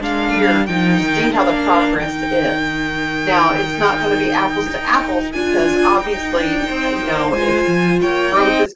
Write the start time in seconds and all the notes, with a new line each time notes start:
0.00 G#3 D4 A#4 F5
0.35 G3
0.66 F3 D#4 G5
1.00 D#3
1.31 A#3 D4 F5
1.98 D#3 D#4 G5
4.69 D#4
5.32 D4 F4 G#5
5.97 D#4 G5
6.34 D4
6.66 C4 C5
7.00 A#3
7.32 G#3 F4 G#5
7.67 F3
8.01 A#3 C#5 G5
8.32 C4 D#4 D#5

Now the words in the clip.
to year to see how the progress is now it's not going to be apples to apples because obviously you know it's growth is